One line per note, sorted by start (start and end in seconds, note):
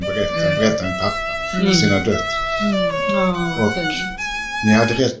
0.01 0.83 D5
0.83 1.65 E5
1.65 2.06 F#5
2.11 2.72 E5
2.72 2.90 D5
2.90 3.32 C#5
3.34 4.17 F#5
4.17 5.00 G#5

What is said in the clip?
berätta. Berätta en pappa för sina döttrar. Mm. Ja, Och- fint. Ni hade rätt